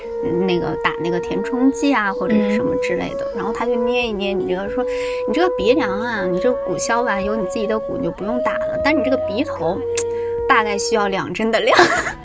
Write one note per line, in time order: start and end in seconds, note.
0.00 2.03 A#4
2.04 3.06 B4
3.07 3.32 C#5
3.32 3.57 A#4
3.57 4.08 B4
4.09 4.59 F#4
4.62 6.14 B4
6.14 8.17 C#5
8.19 9.43 D#5
9.43 9.56 C#5
9.57 9.70 B4
9.70 11.23 A#4